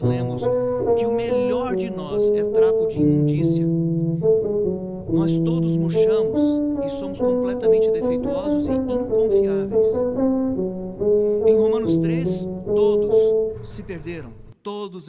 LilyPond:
\new Staff \with { instrumentName = "tuba" } { \time 4/4 \tempo 4 = 142 b,4 b4 ais4 b4 | fis4 gis4 a4 d4 | e2 a8 gis8 fis4 | e2 a4 d'4 |
cis'4 b4 a4 b8 cis'8 | d'8 c'8 b8 a8 g4 a8 b8 | c'4 fis4 gis4 a4 | e4 fis4 gis4 a4 | }